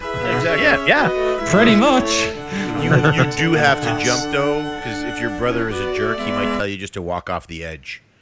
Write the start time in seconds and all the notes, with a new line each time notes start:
0.00 E4 G#4 B4 E5
0.24 D#4
0.46 C#4 C#5
0.93 B3 F#4 B4 D#5
1.15 A3
1.38 G#3 E4 E5
1.84 A3 A4 C#5
2.34 D3 D4 F#5
4.78 D4
5.43 C#4 E4
5.69 B3 F#4 D5
5.97 A3
6.17 G#3 B3 E5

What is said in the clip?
Uh, Exactly. yeah, yeah. Pretty much. You you do have to jump though, because if your brother is a jerk, he might tell you just to walk off the edge.